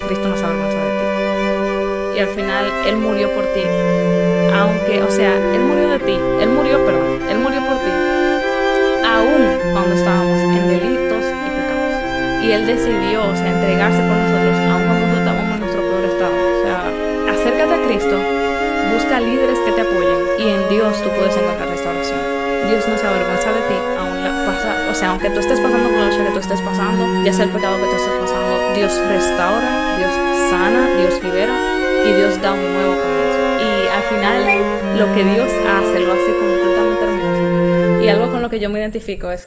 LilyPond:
<<
  \new Staff \with { instrumentName = "violin" } { \time 4/4 \tempo 4 = 50 d''2 e''8 d''4.~ | d''4 c''4 g''2 | a''4 g''4.~ g''16 f''4~ f''16~ | f''4 cis''4 dis''4 f''4 |
cis''4 dis''4 f''2 | fis''4 gis''4 ais''4 b''8 ais''8 | gis''2 fis''4 f''4~ | f''4 dis''4 cis''4 c''4 | }
  \new Staff \with { instrumentName = "violin" } { \time 4/4 b'2 c''2 | b'4 g'4 c''2~ | c''2~ c''8 ais'8 a'4~ | a'4 ais'4 gis'2 |
ais'8 cis''4 c''8 cis''2~ | cis''4 b'4 ais'4 dis''4~ | dis''4 cis''8 c''8 ais'8 c''8 cis''4~ | cis''4. c''4 ais'4 a'8 | }
  \new Staff \with { instrumentName = "viola" } { \time 4/4 g'2. a'4 | g'8 f'8 e'4. f'8 g'8 e'8 | f'4. d'8 e'4 c'4~ | c'4 f'4 dis'4 cis'8 dis'8 |
f'4 gis'2. | cis'8 dis'8 f'4 fis'2 | f'8 dis'8 f'4 fis'4 gis'4 | ais'4. f'2~ f'8 | }
  \new Staff \with { instrumentName = "cello" } { \time 4/4 g2 c'4 f4 | g4 c4 c'8 d'8 e'8 c'8 | f4 c'4 c4 f4~ | f4 ais4 c'4 cis'4 |
ais4 gis4 cis'4 b4 | ais4 gis4 fis4 b4 | c'4 cis'4 dis'4 cis'8 c'8 | ais8 gis8 g8 a8 ais4 f4 | }
>>